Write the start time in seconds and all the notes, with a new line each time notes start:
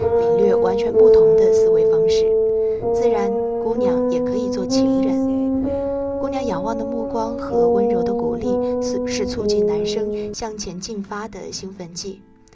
0.00 A#3
0.92 A3
2.81 A#3
3.75 B3
4.68 C4
5.63 C#4
7.50 A#3
8.42 B3
9.39 G#3